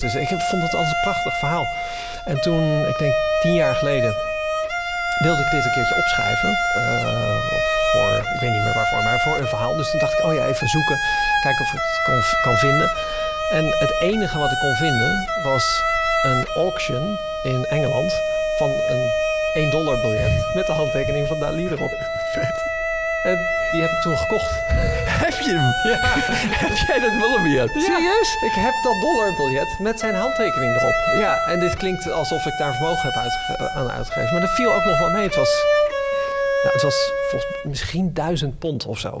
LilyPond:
\new Staff \with { instrumentName = "violin" } { \time 4/4 \tempo 4 = 51 f''2 dis''2 | f''2 dis''4 f''4 | dis''4 gis''4 e''4 dis''4 | fis''4 e''4 dis''2~ |
dis''2~ dis''8 e''4.~ | e''4. fis''4 gis''4 a''8~ | a''4. e''4. fis''4~ | fis''4 e''4 d''8 cis''4. | }